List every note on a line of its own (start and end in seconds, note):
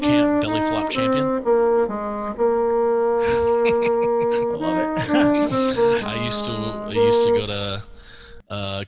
0.00 0.46 D4
0.46 0.92 D#4
0.94 1.41 C4
1.44 1.87 A#3
1.87 2.34 G#3
2.37 4.59 A#3
4.59 5.05 D#4
5.07 5.50 D4
5.50 5.73 C4
5.75 5.99 A#3
6.00 6.93 G#3
6.93 7.40 A#3